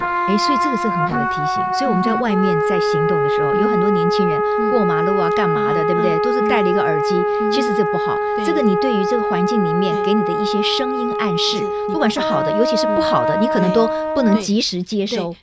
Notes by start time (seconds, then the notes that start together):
0.00 F4
1.11 F#4
2.27 G#4
12.15 D#4